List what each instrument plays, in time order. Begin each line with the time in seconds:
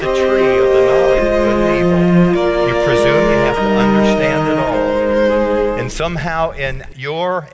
0.00 cello C4, viola G4, violin C5 D#5
0.58 cello A#3
1.18 cello G#3, viola F4
1.77 cello F3
2.34 cello A#3, violin A#4 D5
2.97 cello G#3
3.54 cello G3, viola D#4, violin D#5
4.16 cello D#3
4.71 cello G#3, violin C5
5.29 violin G#4